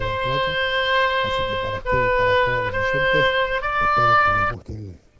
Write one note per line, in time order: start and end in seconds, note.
0.00 1.80 C5
1.85 2.72 B4
2.72 3.61 C5
3.61 4.52 D5